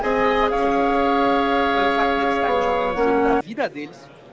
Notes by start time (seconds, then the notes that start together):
0.00 C4 G#4 D#5 G#5
0.49 C#4 C#5 F5
2.45 B3
2.93 A#3 C#4 F#5